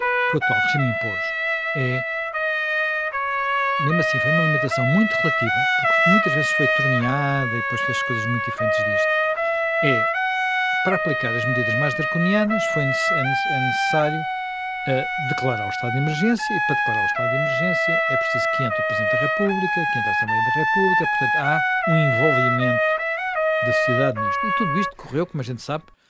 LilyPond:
\new Staff \with { instrumentName = "trumpet" } { \time 4/4 \tempo 4 = 77 b'8 fis''8 e''2 dis''4 | cis''4 dis''4 e''4 fis''8 e''8 | dis''4 cis''2 dis''4 | e''4 fis''4 dis''2 |
e''4 g''4 fis''2~ | fis''4 gis''4 e''2 | dis''4 gis''4 a''4 gis''8 fis''8 | e''4 dis''8 e''16 fis''16 dis''4 cis''4 | }